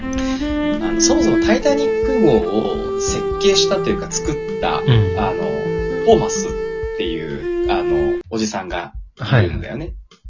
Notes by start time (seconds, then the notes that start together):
0.00 C4
0.40 D4
0.80 E4
1.61 A4
2.44 G4
4.10 A4
7.40 F4